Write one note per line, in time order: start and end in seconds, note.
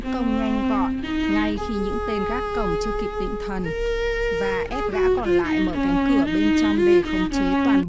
0.03 1.03 C4
1.03 1.55 D#4
1.57 3.65 G#4
3.65 4.69 A#4
4.71 4.93 G#4
4.93 5.19 F#4
5.25 5.44 F4
5.44 5.70 D#4
5.74 6.26 C#4
6.26 6.77 D#4
6.77 7.03 F4
7.04 7.30 D#4
7.30 7.83 C#4